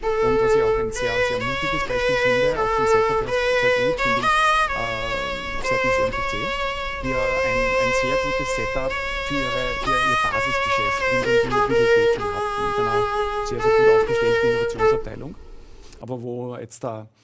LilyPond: \new Staff \with { instrumentName = "viola" } { \time 4/4 \tempo 4 = 128 a'2 b'4 cis''4 | b'4. a'4. b'4~ | b'8 cis''8 dis''4 cis''2 | c''4 cis''2 c''4~ |
c''2. cis''4~ | cis''4 dis''4 cis''4. c''8 | ais'8 gis'8 ais'4 gis'2~ | gis'4 a'4 ais'4. a'8 | }